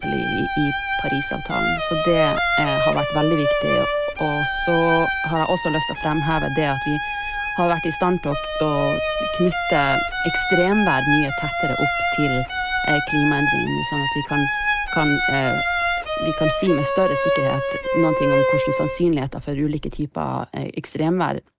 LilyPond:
\new Staff \with { instrumentName = "violin" } { \time 4/4 \tempo 4 = 101 g''2~ g''8 f''8 dis''4 | f''8 dis''8 d''2 g''4~ | g''4 ais''4 gis''2~ | gis''2 dis''2 |
f''4 fis''4 gis''4 f''4~ | f''4 fis''4 gis''4 ais''4 | gis''4 fis''4 f''4 dis''4 | cis''2 c''2 | }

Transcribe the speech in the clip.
I, i Parisavtalen. Så det eh, har vært veldig viktig. Og så har jeg også lyst til å fremheve det at vi har vært i stand til å, å knytte ekstremvær mye tettere opp til eh, klimaendringene nå, sånn at vi kan, kan eh, vi kan si med større sikkerhet noe om hvordan sannsynligheter for ulike typer eh, ekstremvær